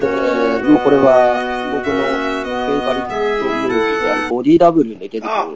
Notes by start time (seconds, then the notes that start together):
0.00 A#3 C#4 F#4 C#5
0.60 B3 D#5
1.83 A#3 C#4 E5
2.44 B3 D#5
3.09 G#3 G#4 E5
3.37 E4
3.68 A3 A4 F#5
3.99 B3 D#4